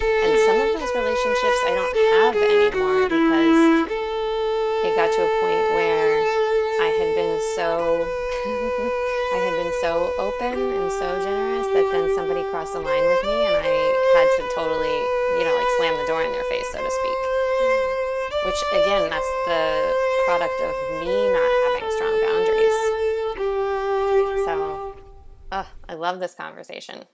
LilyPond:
\new Staff \with { instrumentName = "violin" } { \time 4/4 \tempo 4 = 77 a'4 b'4. a'8 gis'8 fis'8 | e'4 a'2.~ | a'2 b'2~ | b'4. g'2~ g'8~ |
g'8 c''8 d''8 c''4 b'4.~ | b'4. c''2 d''8~ | d''8 c''2~ c''8 b'4 | a'2 g'2 | }